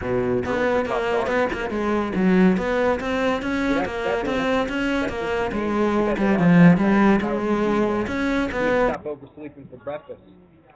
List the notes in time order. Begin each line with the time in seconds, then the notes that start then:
0.01 B2
0.45 B3
0.85 A#3
1.26 B3
1.52 A#3
1.70 G#3
2.15 F#3
2.57 B3
3.00 C4
3.42 C#4
3.85 A#3
4.25 C4
4.68 C#4
5.08 A#3
5.52 G#3
6.17 G3
6.38 F3
6.77 G3
7.21 G#3
8.07 C#4
8.51 B3